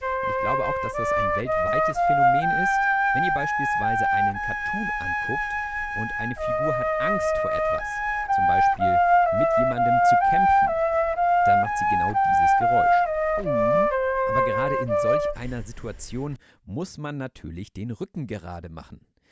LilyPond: \new Staff \with { instrumentName = "flute" } { \time 4/4 \tempo 4 = 125 c''2 d''4 dis''4 | f''4 g''2 gis''4 | g''4 gis''2.~ | gis''4~ gis''16 dis''2~ dis''8.~ |
dis''16 gis''4 g''4 f''4 e''8.~ | e''16 f''4 g''4 e''4 f''8.~ | f''16 gis''4 g''4 f''4 dis''8. | d''4 c''2 d''4 | }